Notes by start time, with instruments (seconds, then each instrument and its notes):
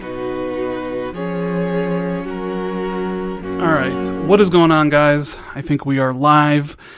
0.00 cello B2, viola D#4, violin F#4 B4
1.12 cello F3, viola C#4, violin G#4 C#5
2.24 cello F#3, violin F#4 A#4
3.40 cello F#2, viola A#3, violin C#4 F#4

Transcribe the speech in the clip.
All right, what is going on, guys? I think we are live.